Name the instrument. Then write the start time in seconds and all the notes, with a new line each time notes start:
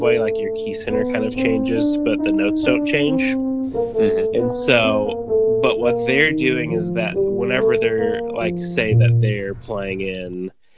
tuba
0.00 A3
0.89 B3
1.36 C4
1.74 D4
2.18 D#4
2.62 D4
3.06 C4
3.73 A#3
3.93 A3
4.38 B3
4.83 C4
5.05 A#3
5.28 A3
5.81 A#3
6.24 D#3
6.67 F3
7.14 G3
7.57 A3
7.98 A#3
8.40 F3
8.90 A#2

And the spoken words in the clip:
way, like your key center kind of changes, but the notes don't change. Mm-hmm. And so, but what they're doing is that whenever they're like, say that they're playing in